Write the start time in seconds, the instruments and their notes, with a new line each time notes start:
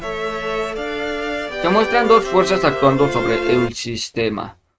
0.00 cello A3, viola A4, violin C#5 E5
0.75 cello D4, violin D5 F5
1.48 cello B3, viola G4, violin G5
2.04 violin F5
2.22 cello C4, violin C5 E5
2.64 cello A#3
2.96 cello A3, viola F4, violin F5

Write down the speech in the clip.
Se muestran dos fuerzas actuando sobre el sistema.